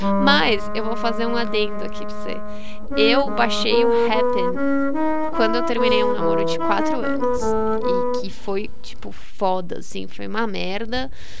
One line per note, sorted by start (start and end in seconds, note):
0.00 0.40 G3
0.40 2.87 G#3
2.90 3.25 C#4
3.25 3.66 G#3
3.69 4.11 A#3
4.11 4.52 B3
4.53 4.93 C#4
4.93 5.32 D#4
5.32 5.73 E4
5.75 6.16 B3
6.17 6.57 E3
6.57 6.77 E4
6.77 6.98 D#4
7.01 7.18 C#4
7.18 7.39 B3
7.39 7.80 A3
7.80 8.21 B3